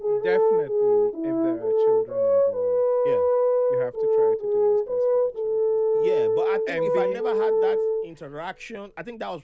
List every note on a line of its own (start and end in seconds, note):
0.00 0.20 G#4
0.20 0.66 A4
0.66 1.12 G#4
1.13 1.59 E4
1.60 2.07 A4
2.08 2.52 C#5
2.52 3.92 B4
3.93 4.39 A4
4.39 4.86 G#4
4.86 5.33 B4
5.34 6.73 A4
6.73 7.17 B4
7.17 8.10 A4